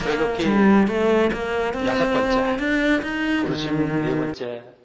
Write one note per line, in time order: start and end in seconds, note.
0.00 0.42 A#3
0.44 0.87 G3
0.87 1.30 A3
1.32 1.73 A#3
1.73 2.58 C4
2.58 3.01 D4
3.02 3.45 D#4
3.48 4.34 D#3